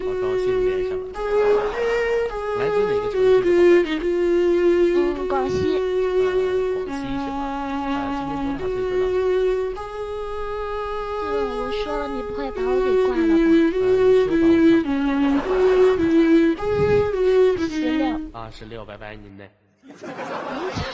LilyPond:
\new Staff \with { instrumentName = "viola" } { \time 4/4 \tempo 4 = 105 fis'2 gis'4 ais'4 | gis'4. fis'8 f'8. dis'16 f'4~ | f'4 fis'2. | cis'2. fis'4~ |
fis'4 gis'2.~ | gis'2 fis'4 e'4 | fis'4 e'4 cis'4 fis'4 | e'4 gis'4 fis'8. e'16 dis'4 | }